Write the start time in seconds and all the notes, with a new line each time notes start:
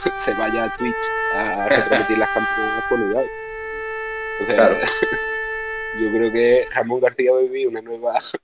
0.00 G4
0.78 A4
1.57 G4
3.16 A4